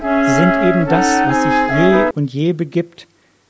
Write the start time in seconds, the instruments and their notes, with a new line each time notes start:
0.00 clarinet C#4, bassoon C#4, oboe G#4, flute E5
0.85 clarinet D#4, oboe A4, flute F#5
1.27 bassoon C4, oboe G#4, flute G#5
1.69 clarinet C#4, bassoon C#4, flute E5
1.89 bassoon B3, clarinet D#4